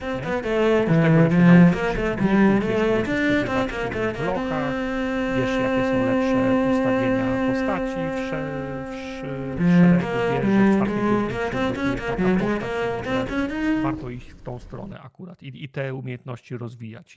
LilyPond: \new Staff \with { instrumentName = "cello" } { \time 4/4 \tempo 4 = 138 c'8 b8 a4 e4 f4 | ais8 a8 g4 a4 d'4 | c'8 ais8 a8 ais8 c'2~ | c'1~ |
c'1~ | c'2 f4 ais4 | g4 gis4 ais8 c'8 cis'8 ais8 | fis8 gis8 ais4 c'8 cis'8 dis'4 | }